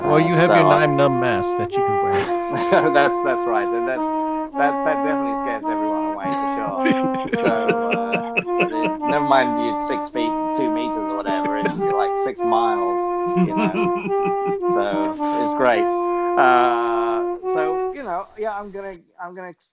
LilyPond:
\new Staff \with { instrumentName = "saxophone" } { \time 4/4 \tempo 4 = 107 f'2. g'4 | f'2. dis'4 | cis'2 dis'4 cis'4 | c'4 ais2 f'8 dis'8 |
d'2 dis'2 | d'4 g'4 f'2 | dis'8 f'8 g'4 f'8 dis'8 d'4 | f'2. fis'4 | }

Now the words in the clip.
Uh, Well, you have so your I- Nien Nunb mask that you could wear. that's that's right, and that's that that definitely scares everyone away for sure. so uh, it- never mind you six feet two meters or whatever, it's like six miles, you know. so it's great. Uh, so you know, yeah, I'm gonna I'm gonna